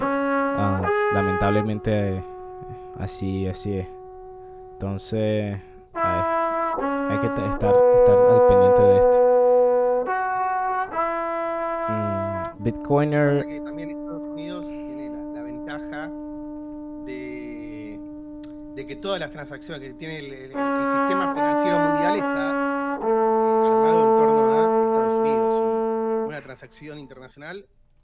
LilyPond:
\new Staff \with { instrumentName = "trombone" } { \time 4/4 \tempo 4 = 73 cis'4 gis'4 fis'2~ | fis'2.~ fis'16 e'8.~ | e'16 cis'4 b2~ b8.~ | b16 fis'4 e'2 d'8.~ |
d'1~ | d'1~ | d'4 cis'4 d'4 cis'4 | a1 | }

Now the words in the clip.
Ah, lamentablemente así, así es. Entonces, hay que estar, estar al pendiente de esto. Mm, Bitcoiner. también Estados Unidos tiene la, ventaja de, de, que todas las transacciones que tiene el, sistema financiero mundial está eh, armado en torno a Estados Unidos y una transacción internacional